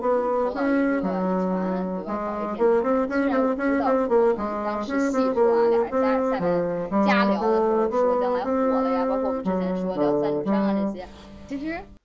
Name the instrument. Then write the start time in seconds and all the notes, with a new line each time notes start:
bassoon
0.00 B3
0.54 C#4
1.02 F#3
2.07 G#3
2.57 A#3
2.82 C4
3.08 C#4
3.30 C4
3.57 C#4
3.85 C4
4.08 A#3
4.37 G#3
4.87 C#4
5.12 C4
5.34 A#3
5.90 C4
6.38 F3
6.90 G3
7.39 A3
7.89 B3
8.43 C4
9.44 F#3
9.93 D3
10.44 G3